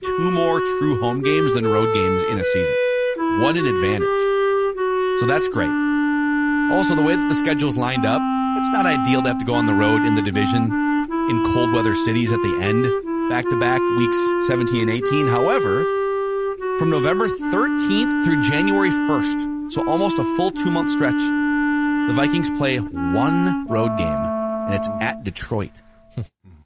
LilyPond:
\new Staff \with { instrumentName = "clarinet" } { \time 4/4 \tempo 4 = 76 fis'4. g'8 a'4 b'4 | e'8 fis'8 g'4 fis'4 d'4~ | d'2 c'2 | d'4 c'8 d'8 e'4. f'8 |
g'8 e'8 f'2 g'4~ | g'4 fis'4 d'2~ | d'4 e'4 d'2~ | d'4 cis'4 a2 | }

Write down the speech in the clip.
two more true home games than road games in a season. What an advantage. So that's great. Also, the way that the schedule's lined up, it's not ideal to have to go on the road in the division in cold weather cities at the end, back to back weeks 17 and 18. However, from November 13th through January 1st, so almost a full two month stretch, the Vikings play one road game, and it's hmm. at Detroit. Hmm.